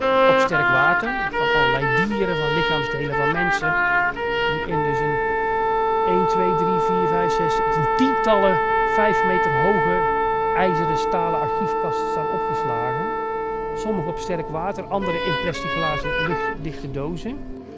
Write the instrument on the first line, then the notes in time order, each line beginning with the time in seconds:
oboe
0.00 C4
0.51 F4
1.04 G4
1.32 A#4
1.80 A4
2.10 A#4
3.11 A4
3.34 G4
3.60 F4
4.15 A#4
4.69 A4
15.00 B4
15.53 C#5
16.03 B4
16.29 A4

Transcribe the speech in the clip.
op sterk water. Van allerlei dieren, van lichaamsdelen van mensen. Die in dus een 1, 2, 3, 4, 5, 6, het zijn tientallen 5 meter hoge ijzeren stalen archiefkasten staan opgeslagen. Sommige op sterk water, andere in plastic glazen luchtdichte dozen.